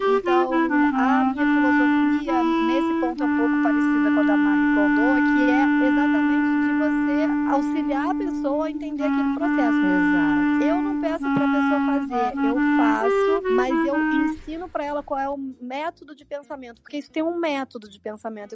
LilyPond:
\new Staff \with { instrumentName = "clarinet" } { \time 4/4 \tempo 4 = 134 g'8 f'8 e'8 d'8 c'4 d'4~ | d'4 e'2 d'4~ | d'1~ | d'1~ |
d'1 | cis'4 d'2.~ | d'4 cis'2 b8 cis'8 | d'4 g'4 fis'8 e'8 dis'4 | }